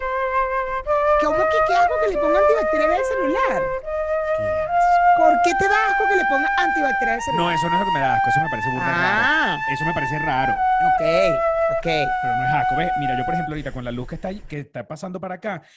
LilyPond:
\new Staff \with { instrumentName = "flute" } { \time 4/4 \tempo 4 = 142 c''2 d''4 dis''4 | f''8 dis''8 d''4 dis''4 c''4~ | c''4 dis''2 f''4~ | f''4 g''2.~ |
g''4 ais''2 g''4 | a''1~ | a''8 g''8 fis''4 e''2 | fis''1 | }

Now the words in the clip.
¿Cómo que qué asco que le ponga antibacterial al celular? Qué asco. ¿Por qué te da asco que le ponga antibacterial al celular? No, eso no es lo que me da asco. Eso me parece burda raro. Ah, Eso me parece raro. ok, ok. Pero no es asco. ¿Ves? Mira, yo por ejemplo ahorita con la luz que está, que está pasando para acá,